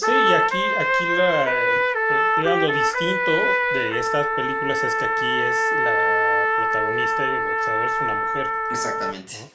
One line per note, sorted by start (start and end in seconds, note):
0.02 0.50 A4
0.50 1.46 C5
1.46 1.94 B4
1.94 2.43 A4
2.44 2.68 G4
2.68 2.92 A4
2.94 3.91 B4
3.92 9.16 A4